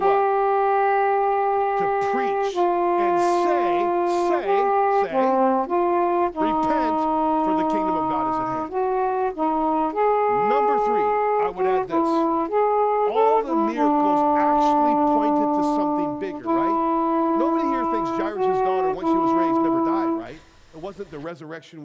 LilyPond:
\new Staff \with { instrumentName = "saxophone" } { \time 4/4 \tempo 4 = 95 g'1 | f'2. g'4 | c'4 f'4 dis'2~ | dis'4.~ dis'16 fis'4 dis'4 gis'16~ |
gis'2~ gis'16 fis'8 e'4 gis'16~ | gis'8. a'8 e'8 d'2~ d'16~ | d'2 e'2~ | e'4 fis'4 e'2 | }